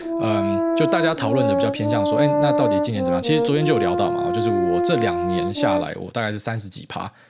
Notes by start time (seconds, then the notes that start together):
0.00 E4
1.16 C#4
1.74 D4
2.93 C4
3.22 A#3
3.50 F4
5.55 D4